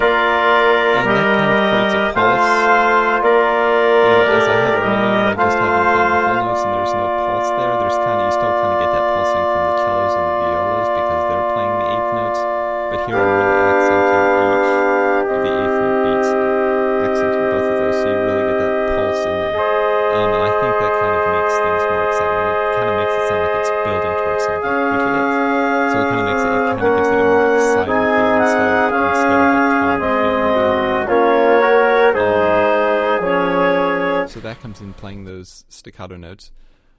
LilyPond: <<
  \new Staff \with { instrumentName = "clarinet" } { \time 4/4 \tempo 4 = 56 d''4 dis''4 f''4 d''4~ | d''8 dis''8 f''4 d''2~ | d''1~ | d''16 f''2 dis''4.~ dis''16~ |
dis''1~ | dis''2. f''4~ | f''4 fis''4 gis''8 fis''8 f''4 | dis''4 cis''4 c''4 cis''4 | }
  \new Staff \with { instrumentName = "trumpet" } { \time 4/4 ais'2 c''4 ais'4~ | ais'4 c''4 ais'2~ | ais'1~ | ais'16 g'2.~ g'8.~ |
g'2~ g'16 c''4.~ c''16~ | c''2. cis''4~ | cis''2 gis'2~ | gis'8 fis'8 f'8 ais'8 gis'2 | }
  \new Staff \with { instrumentName = "trombone" } { \time 4/4 f'4 g'4 f'2 | g'4 f'2.~ | f'1~ | f'16 d'2 dis'4.~ dis'16~ |
dis'2~ dis'16 gis'4.~ gis'16~ | gis'1~ | gis'4 cis'4 dis'4 cis'4 | c'4 cis'8 fis'8 dis'4 cis'4 | }
  \new Staff \with { instrumentName = "bassoon" } { \time 4/4 ais4 g4 a4 ais4 | a8 g8 a4 ais2~ | ais1~ | ais16 b2 c'4.~ c'16~ |
c'2~ c'16 gis4.~ gis16~ | gis2. cis'4~ | cis'8 c'8 ais4 c'4 cis'4 | gis4 ais4 gis4 f4 | }
>>